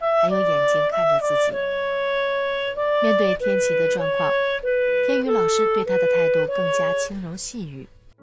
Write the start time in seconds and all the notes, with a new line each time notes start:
0.00 E5
0.29 D5
0.91 E5
1.21 D5
1.52 C#5
2.76 D5
3.39 B4
3.98 C#5
4.62 B4
5.25 A4
5.86 B4
6.48 C#5